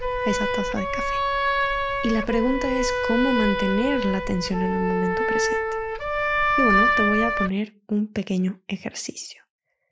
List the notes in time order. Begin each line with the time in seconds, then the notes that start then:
0.00 B4
0.75 C#5
2.28 B4
4.52 A4
5.99 D5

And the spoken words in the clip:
a esa taza de café. Y la pregunta es cómo mantener la atención en el momento presente. Y bueno, te voy a poner un pequeño ejercicio.